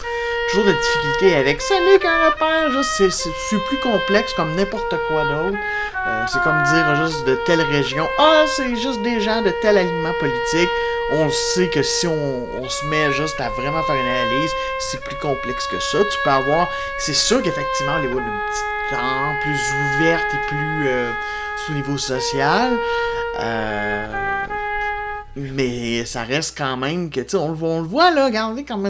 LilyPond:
\new Staff \with { instrumentName = "oboe" } { \time 4/4 \tempo 4 = 76 ais'2 c''8 d''8 dis''4 | c''2 ais'4 gis'8 fis'8 | f'4 ais'4 c''4 ais'4~ | ais'1 |
cis''4 c''2 cis''4~ | cis''2 c''4 gis'4~ | gis'1 | ais'2 gis'8 g'8 gis'4 | }